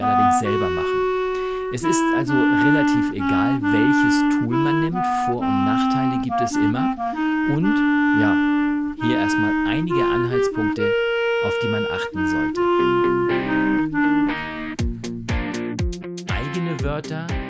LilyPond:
\new Staff \with { instrumentName = "clarinet" } { \time 4/4 \tempo 4 = 134 b4 fis'2. | e'4 d'2 cis'4 | d'2 e'4 b4 | c'2 ais8 d'8 c'8 ais8 |
dis'4 d'2. | dis'2 f'4 g'8 dis'8 | ais'2. dis'4 | f'2 dis'4 d'4 | }